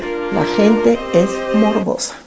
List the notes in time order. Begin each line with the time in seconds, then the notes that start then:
0.00 A#3 D4 F4 A#4
0.92 C4 G4 C5 D#5